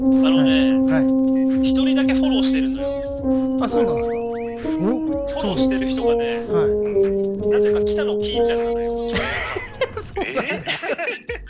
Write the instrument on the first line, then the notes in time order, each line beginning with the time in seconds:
tuba
0.00 C4
2.76 C#4
3.23 C4
3.70 A#3
4.64 D#4
5.07 C#4
5.55 C4
6.00 A#3
6.47 G#3
6.92 G3
7.39 G#3
8.33 A#3